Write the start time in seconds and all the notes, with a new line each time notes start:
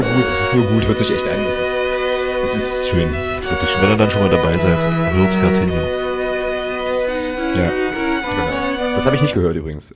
0.00 A#3 F#4 C#5 F#5
0.56 B3 B4 D#5
3.11 E5
3.42 A#3 C#5 F#5
3.97 B3 B4 D#5
4.54 E3 G#4 E5
5.10 F#3 F#4 A#4
5.67 B3 B4 D#5
7.07 D#4 F#5
7.37 C#4 E4
7.63 D#4 F#4
7.92 C#4 E4 A#4
8.22 B3 D4 B4
8.48 C#4 C#5
8.78 B3 D5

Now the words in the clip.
nur gut, es ist nur gut, hört sich echt an. Es ist, es ist schön. Es ist wirklich schön. Wenn ihr dann schon mal dabei seid, hört Herr Tinio. Ja, genau. Das habe ich nicht gehört übrigens.